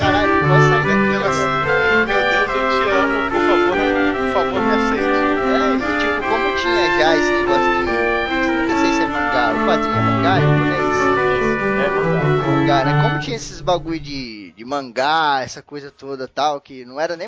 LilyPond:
<<
  \new Staff \with { instrumentName = "oboe" } { \time 4/4 \tempo 4 = 145 d''2. e''4 | f''4 g''4 e''4 d''8 e''8 | f''4 g''8 f''8 e''4 f''4 | d''4 e''4 f''4 g''4 |
a''4 ais''4 a''4 g''4~ | g''4 a''4 f''4 e''4~ | e''4 d''2.~ | d''4 e''2 fis''4 | }
  \new Staff \with { instrumentName = "trumpet" } { \time 4/4 fis'8 g'8 a'4 b'4 c''4~ | c''4 d''4 c''4 ais'4 | a'4 g'2 a'4 | g'2 d''4 c''4~ |
c''4 d''4 a'4 d''4 | c''8 ais'8 a'2.~ | a'8 g'8 fis'4 a'4 b'4~ | b'2 a'2 | }
  \new Staff \with { instrumentName = "viola" } { \time 4/4 d'8 e'8 fis'4 g'2 | a'4 g'2. | f'4 d'4 c'2 | d'4 c'4 gis'4 g'4 |
f'1 | e'2 d'2 | cis'4 d'4 fis'2 | g'4. fis'8 e'4 d'4 | }
  \new Staff \with { instrumentName = "double bass" } { \time 4/4 d'4 d4 g4 c'4 | b8 a8 b4 c'4 cis'4 | d'4 b4 c'4 a4 | b4 c'4 d'4 e'4 |
f'4 d'4 c'4 ais4 | c'4 cis'4 d'4 a4 | a,4 d4 d'8 cis'8 b8 a8 | g8 fis8 e8 d8 cis4 d4 | }
>>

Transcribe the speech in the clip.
caralho, não posso sair É daqui negócio, agora, né? meu Deus, eu te amo, por favor, por favor, me aceite. É, e tipo, como tinha já esse negócio de. não- Nunca sei se é mangá. O quadrinho é mangá japonês? Isso. É mangá. É mangá, né? Como tinha esses bagulho de, de mangá, essa coisa toda tal, que não era nem